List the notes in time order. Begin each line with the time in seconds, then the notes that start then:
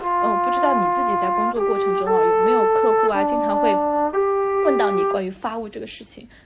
0.00 F4
1.56 G4
2.06 A4
3.13 D4
4.12 G4